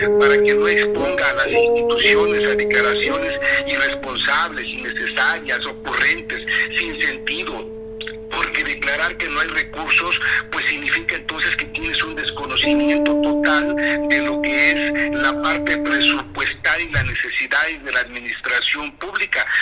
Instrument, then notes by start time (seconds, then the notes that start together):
tuba
0.00 G#3
0.98 C#4
1.52 A#3
2.02 G#3
3.06 C#4
4.01 A3
12.62 D4